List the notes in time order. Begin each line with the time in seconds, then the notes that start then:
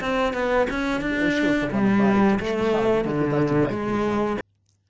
0.00 C4
0.33 B3
0.70 C#4
1.01 D4
1.71 G3
2.40 A3
3.04 D3
3.69 G#3